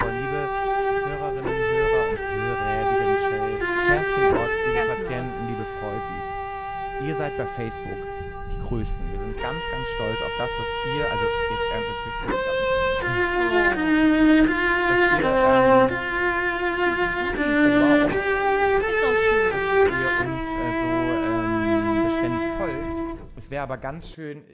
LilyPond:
\new Staff \with { instrumentName = "cello" } { \time 4/4 \tempo 4 = 83 g'2 a'4 g'4~ | g'4 f'8 g'8 a'4 g'4~ | g'1~ | g'4 ais'2.~ |
ais'4 c''4 f'4 dis'4 | f'4 c'4 f'2 | d'4 g'4 a'4 g'8 f'8 | e'1 | }